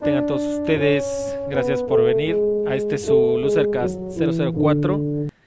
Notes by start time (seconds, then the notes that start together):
0.01 D4
0.77 C#4
1.53 B3
1.88 A3
2.26 G#3
3.06 A3
3.41 G#3
3.81 F#3
4.16 E3
4.56 D3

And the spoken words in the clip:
tengan todos ustedes. Gracias por venir a este su Losercast 004.